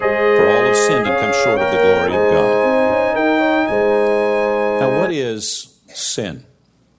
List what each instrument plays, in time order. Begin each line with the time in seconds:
0.00 tuba G#3, trombone G#4, horn C5, trumpet D#5
1.04 tuba C#4, horn C#5, trumpet F5
1.56 tuba A#3, trombone A#4, trumpet G5
2.08 tuba G#3, trombone D#4, horn C5, trumpet G#5
2.63 tuba C4
2.89 tuba C#4
3.13 tuba D#4, horn A#4, trumpet G5
3.38 horn C#5
3.66 tuba G#3, horn C5, trumpet G#5